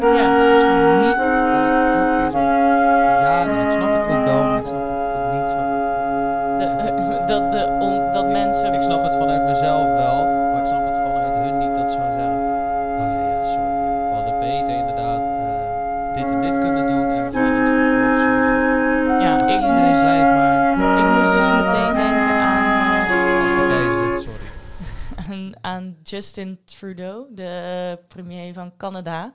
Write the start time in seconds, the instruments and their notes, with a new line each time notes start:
0.00 bassoon A#3, clarinet C#4, oboe A#4, flute F#5
1.13 bassoon C4, clarinet D#4, oboe G#4
2.31 clarinet C#4, bassoon C#4, flute F5
3.45 bassoon G#3, flute D#5
4.06 clarinet C4
4.62 bassoon C#3, clarinet C#4, flute F5
16.17 bassoon C#4
17.31 bassoon C4, clarinet D#4, flute G#5
19.06 flute F#5
19.60 bassoon C#4, clarinet C#4, flute F5
20.75 bassoon F#3, oboe A#4, flute D#5
21.34 clarinet C4
21.64 clarinet A#3
21.91 bassoon G#3, clarinet C4, oboe G#4
23.06 bassoon C#3, clarinet F4, flute C#5